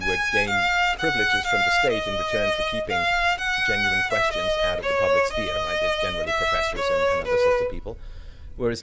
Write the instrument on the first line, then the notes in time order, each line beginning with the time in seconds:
violin
0.00 G#5
0.47 F5
0.98 F#5
1.44 F5
1.89 D#5
2.89 F5
3.38 F#5
4.10 E5
4.30 D#5
4.82 C#5
5.30 D#5
6.26 E5
6.76 C#5
7.24 B4